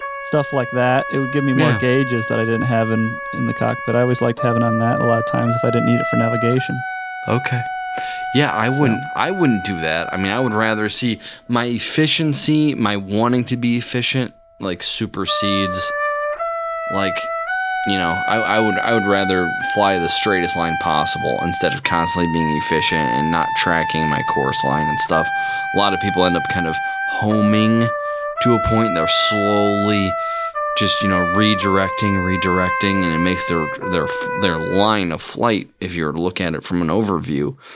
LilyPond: \new Staff \with { instrumentName = "trumpet" } { \time 4/4 \tempo 4 = 55 cis''1 | d''4 e''4 fis''2~ | fis''2 e''2~ | e''2 d''4 e''4 |
fis''2 g''2 | ais''4 a''2 g''4~ | g''4 d''4 e''2 | d''4 c''2 b'4 | }